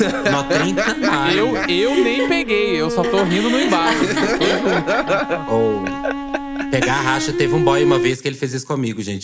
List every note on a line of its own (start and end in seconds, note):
0.00 0.81 C#4
0.84 1.63 D#4
1.63 2.44 C#4
2.47 3.25 A#3
3.25 4.06 D#4
4.09 6.93 C#4
6.95 7.32 D#4
7.32 8.13 F4